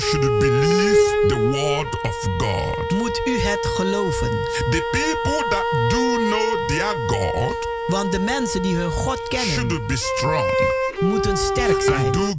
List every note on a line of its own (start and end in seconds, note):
0.00 1.82 G#4
1.83 10.01 A#4
10.01 10.92 C5
10.95 12.31 G4